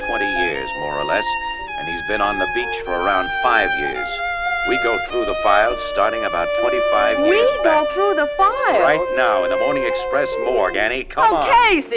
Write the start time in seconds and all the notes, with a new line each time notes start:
0.00 G#5
0.54 A#5
1.67 G#5
2.85 G5
3.94 F5
5.09 D#5
5.66 D5
8.51 C5